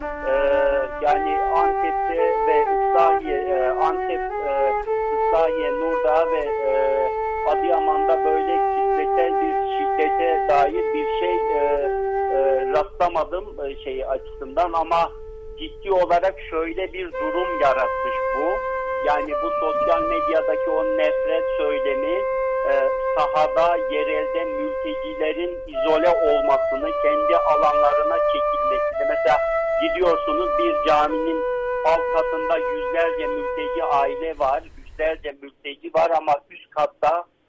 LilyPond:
\new Staff \with { instrumentName = "flute" } { \time 4/4 \tempo 4 = 56 d'4 g'4 a'8 g'8 fis'4 | gis'8 a'8 b'4 a'4 g'4~ | g'2 a'4 g'4 | a'1 |
c''2 d''4 c''4~ | c''1 | e''4 d''2 e''4 | d''4 b'2. | }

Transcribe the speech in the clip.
e, yani Antep'te ve Islahiye, e, Antep, e, Islahiye, Nurdağ ve e, Adıyaman'da böyle kitlesel bir şiddete dair bir şey e, e, rastlamadım e, şey açısından ama ciddi olarak şöyle bir durum yaratmış bu. Yani bu sosyal medyadaki o nefret söylemi e, sahada yerelde mültecilerin izole olmasını, kendi alanlarına çekilmesini. Mesela gidiyorsunuz bir caminin alt katında yüzlerce mülteci aile var, yüzlerce mülteci var ama üst katta